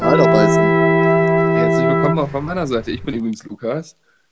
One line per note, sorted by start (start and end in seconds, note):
0.00 2.18 E3
0.00 2.18 E4
0.00 2.20 G4
0.00 2.19 E5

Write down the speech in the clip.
Mal dabei sind. Herzlich willkommen auch von meiner Seite. Ich bin übrigens Lukas.